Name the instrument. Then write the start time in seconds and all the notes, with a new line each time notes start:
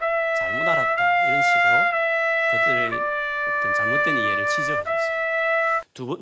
trumpet
0.00 E5
0.97 F5
1.92 E5
2.90 D5
4.85 E5